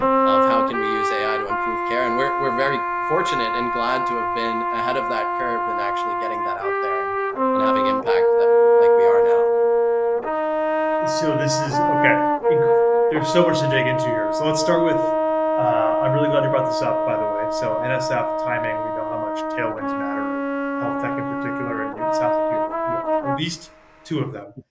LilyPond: \new Staff \with { instrumentName = "trombone" } { \time 4/4 \tempo 4 = 82 c'4 g'4 f'2~ | f'1~ | f'4 g'4 c'4 ais4~ | ais2 dis'2 |
d'4 ais4 dis'2~ | dis'1~ | dis'2. cis'4~ | cis'2 dis'4 e'8 dis'16 cis'16 | }